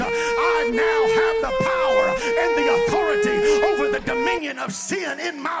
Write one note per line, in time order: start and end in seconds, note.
0.02 0.72 A#4
0.72 1.45 A4
1.47 2.19 C5
2.19 2.89 A#4
2.89 3.99 G#4
4.06 4.38 A#4